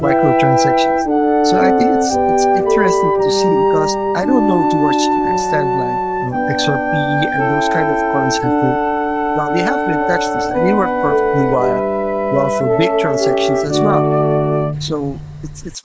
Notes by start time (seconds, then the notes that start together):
0.00 E4 B4 E5 G5
1.04 D4 A4 D5 F#5
1.58 C4
2.09 B3 G4 G5
2.63 A3 B5
3.18 G3 A#5
4.18 D4 F#4 A5
5.27 F#3
6.30 B3 D4 G5
7.35 C#4 E4 A4
8.41 D4 F#5
9.96 C#4
10.52 B3 B4
11.07 A3
11.58 G3 E5
12.61 A3 C#4 A4
13.16 G4
13.66 D3 A3 F#4 D5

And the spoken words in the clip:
micro transactions. So I think it's it's interesting to see because I don't know to what extent like you know, XRP and those kind of coins have been well, they have been tested and they work perfectly well well for big transactions as well. So it's it's